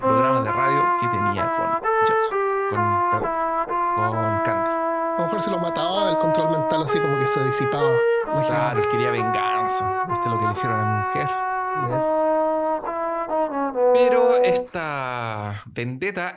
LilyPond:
\new Staff \with { instrumentName = "trombone" } { \time 4/4 \tempo 4 = 131 c'4 f'2 e'4 | a'4 g'4 f'4 e'4 | f'4 e'2.~ | e'4 dis'2 gis'4~ |
gis'4 ais'4 dis'4 gis'4 | fis'2 f'4 fis'4~ | fis'2 dis'2 | e'4 dis'8 cis'8 b2 | }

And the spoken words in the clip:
programas de radio que tenía con Johnson. Con, perdón, con Candy. A lo mejor si lo mataba, el control mental así como que se disipaba. Imagínate. Claro, él quería venganza. ¿Viste lo que le hicieron a mi mujer? Pero esta vendetta